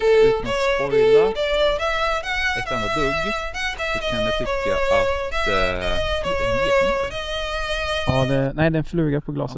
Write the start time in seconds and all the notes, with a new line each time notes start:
0.00 A4
0.45 C#5
0.90 A4
1.35 D5
1.78 E5
2.22 F#5
2.65 E5
3.53 F#5
3.78 E5
4.01 D#5
4.45 C#5
5.31 E5
5.81 D#5
6.23 C#5
7.10 D#5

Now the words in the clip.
utan att spoila ett enda dugg så kan jag tycka att, eh, är det en geting du har där? Ja, det, nej det är en fluga på glaset.